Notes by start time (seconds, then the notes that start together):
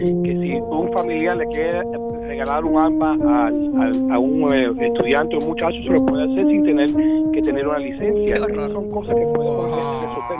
0.00 F3
0.50 A#3
2.64 D#4
3.19 D4
3.72 C4
4.77 A#3
5.86 C4
6.39 D4
6.94 D#4
7.47 C#4
7.99 G#3
9.07 A#3